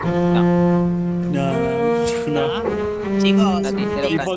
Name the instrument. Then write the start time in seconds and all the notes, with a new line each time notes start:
double bass
0.03 F3
1.50 A#3
2.67 G#3
3.03 G3
3.80 G#3